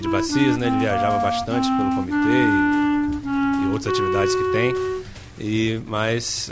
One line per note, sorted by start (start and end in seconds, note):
0.00 0.28 E4
0.28 0.57 D4
0.59 0.87 C4
0.87 1.45 A#3
1.48 2.07 C4
2.07 3.21 D4
3.21 3.80 C#4
3.84 5.02 F#4